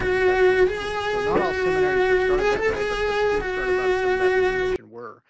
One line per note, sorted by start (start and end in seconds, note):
0.00 0.67 F#4
0.67 1.35 G#4
1.38 2.38 F#4
2.38 2.55 G#4
2.56 2.73 A4
2.73 3.40 G#4
3.40 4.76 F#4